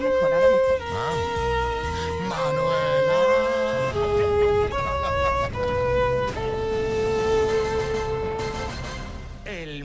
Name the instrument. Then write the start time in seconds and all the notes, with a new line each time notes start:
violin
0.00 C5
0.79 A#4
2.36 C5
3.93 G#4
4.71 C#5
5.53 B4
6.34 A4